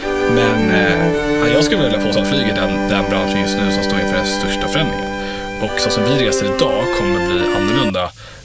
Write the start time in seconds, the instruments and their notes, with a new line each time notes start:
0.00 cello B3, viola D4, violin G4 G5
0.55 cello F#3, violin A4
0.85 cello E3
1.12 cello D3, violin F#5
1.70 cello G3, violin B4 G5
5.67 cello B3, viola G4, violin D5
6.22 cello C4, violin C5
6.78 cello F4, viola F4, violin A5
7.37 cello D4, violin D5 A#5